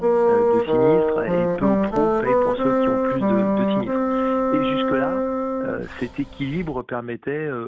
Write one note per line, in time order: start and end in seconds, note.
0.00 0.65 A#3
0.65 1.26 D#3
1.26 1.58 F3
1.60 1.90 G3
1.90 2.22 A3
2.23 2.55 B3
2.56 3.19 C4
3.19 3.84 G3
3.85 5.79 C4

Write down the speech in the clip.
de sinistres et peu ou prou payent pour ceux qui ont plus de, de sinistres. Et jusque-là, cet équilibre permettait